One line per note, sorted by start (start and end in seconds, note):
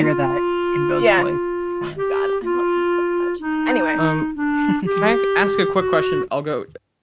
0.00 1.92 F4
1.95 2.42 G4
2.42 3.38 F4
3.38 4.34 D#4
4.34 4.82 D4
4.83 5.77 G4
5.77 6.25 F#4